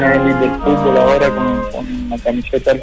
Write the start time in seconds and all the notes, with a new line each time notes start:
0.00 F3 C4 F4 G#4
0.31 C#4
0.57 G3 A#3 D#4 A#4
1.17 G#3 C5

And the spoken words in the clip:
la élite del fútbol ahora con, la camiseta del